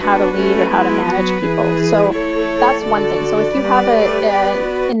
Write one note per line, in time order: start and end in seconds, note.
0.00 0.35 B3
0.00 0.35 D4
0.00 0.70 F#4
0.00 2.11 B4
0.35 0.69 A3
0.35 0.70 C#4
0.69 1.05 G#3
0.69 1.41 B3
0.69 1.06 E4
1.06 1.41 F#3
1.06 1.40 F#4
1.40 2.11 E3
1.40 2.82 E4
1.40 2.11 G#4
2.12 2.83 A3
2.12 3.50 A4
2.12 2.80 C#5
2.80 3.54 D3
2.80 3.54 F#4
2.80 4.92 D5
3.50 3.88 G3
3.50 4.59 G4
3.50 4.91 B4
3.88 4.22 A3
4.22 4.93 B3
4.59 4.93 F#4